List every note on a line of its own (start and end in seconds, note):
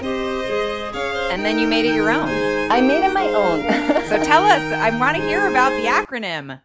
0.00 0.45 C4
0.00 0.45 G4
0.00 0.92 C5
0.00 0.92 D#5
0.45 0.93 G#3
0.45 1.34 G#4
0.92 1.37 C#4
0.92 1.13 C#5
0.92 1.34 F5
1.13 1.36 C5
1.34 3.57 D#4
1.34 1.81 D#4
1.34 2.24 A#4
1.34 2.24 G5
1.81 2.26 D#3
2.24 2.71 G#3
2.24 2.69 C5
2.24 2.71 G#5
2.70 3.15 A#3
2.70 3.15 G4
2.70 3.15 G5
3.16 3.61 G#3
3.16 3.57 C5
3.16 4.06 F5
3.57 4.03 A#3
3.57 4.03 D4
3.57 5.14 A#4
4.03 5.15 D#3
4.03 6.05 D#4
4.03 5.17 G5
5.15 6.05 G#3
5.15 6.05 C5
5.15 6.05 G#5